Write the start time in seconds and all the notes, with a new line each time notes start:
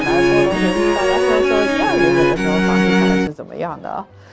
0.00 C#3 F4 C#5 G#5
0.50 F#3 D#4 A#5
0.73 G#3 F4
0.96 A#3 F#4
1.19 B3
1.42 C#4 G#5
1.66 D#4
1.86 C#3 F4
2.12 B4
2.36 F#3 C#4 A#4 F#5